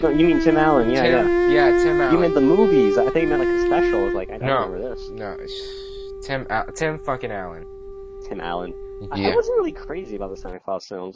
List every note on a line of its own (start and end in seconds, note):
0.02 1.06 E4
1.06 2.10 F4
2.10 3.15 G4
3.16 4.20 F4
4.20 10.51 G4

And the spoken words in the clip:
film. You mean Tim Allen? Yeah, Tim, yeah. yeah, Tim Allen. You meant the movies. I think you meant like a special. I was like, I don't No. remember this. no, Tim Al- Tim fucking Allen. Tim Allen. I, I wasn't really crazy about the Santa Clause films.